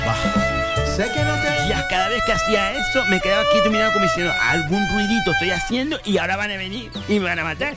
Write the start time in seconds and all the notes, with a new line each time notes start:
0.00 E5
0.98 F#5
1.97 E5
2.73 F#5
3.21 D5
3.71 E5
4.18 F#5
4.72 G5